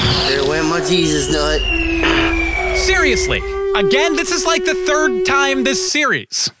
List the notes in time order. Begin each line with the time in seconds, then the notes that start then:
0.00 F#4
1.69 E4
2.56 F#4
3.39 G4
4.23 F#4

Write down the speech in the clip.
There went my Jesus nut. Seriously. Again, this is like the third time this series.